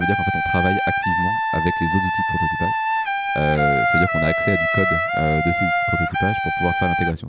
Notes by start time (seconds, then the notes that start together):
0.00 G5
1.02 A5
3.05 G5
3.56 F5
4.07 E5
5.08 F5
6.13 G5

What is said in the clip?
veut dire qu'en fait, on travaille activement avec les autres outils de prototypage. Euh, ça veut dire qu'on a accès à du code euh, de ces outils de prototypage pour pouvoir faire l'intégration.